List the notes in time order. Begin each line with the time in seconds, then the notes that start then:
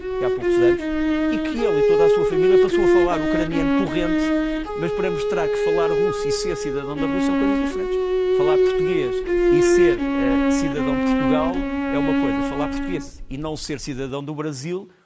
0.00 F#4
0.41 F4
0.78 D#4
1.57 G#4
2.30 F#4
2.70 F4
3.10 D#4
3.51 C#4
3.86 D#4
4.65 G#4
6.95 C#4
7.70 F#4
9.26 F4
9.98 C#4
10.76 C4
11.53 C#4